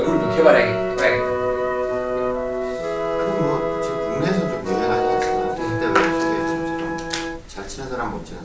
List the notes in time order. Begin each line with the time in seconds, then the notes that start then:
0.00 F#3 F#4 A#4 E5
0.92 B3 B4 D#5
1.88 B2
2.33 E5
2.77 E3 G#4
4.62 D#3 F#4 F#5
5.55 E3 E4 G#5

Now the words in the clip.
룰을 좀 개발해봐야겠다는 생각이 들더라고요. 아니 뭐 지금 국내에서는 좀 유행하지 않지만 네. 그때 왜 소개했던 것처럼 잘 치는 사람 못 치는